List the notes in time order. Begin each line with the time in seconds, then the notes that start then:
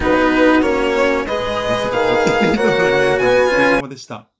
0.00 B3 D#4 F#4 B4
0.62 A#3 C#4 C#5
1.26 G#3 G#4 B4 D#5
1.91 D#3 F5
2.56 A#3 F#4 C#5 F#5
3.18 B3 B4 G#5
3.46 C#4 F4